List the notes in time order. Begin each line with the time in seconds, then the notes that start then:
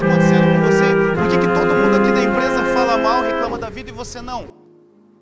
0.00 E3 G3 G4 C5
0.59 A#4
1.15 F3 C4 F4 G#4
1.75 G3
2.33 G#3 C5
2.92 E4